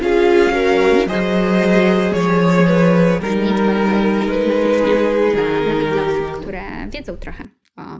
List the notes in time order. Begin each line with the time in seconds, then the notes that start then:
0.00 C#4 F4 G#4 F5
0.51 F#4 A#4
1.05 F#3 G#4 C5 D#5
2.12 F3 C#5
2.67 B4
3.19 G3 D#4 A#4
4.26 G#3 B4
4.79 G#4
5.34 D#3 A#4
5.89 G4